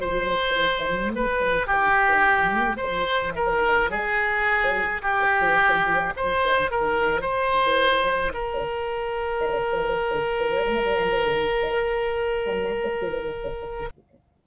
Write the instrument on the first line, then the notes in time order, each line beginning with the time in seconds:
oboe
0.00 C5
1.15 B4
1.66 G4
2.76 C5
3.35 A#4
3.90 G#4
5.02 G4
6.16 C5
6.70 A#4
7.21 C5
8.33 A#4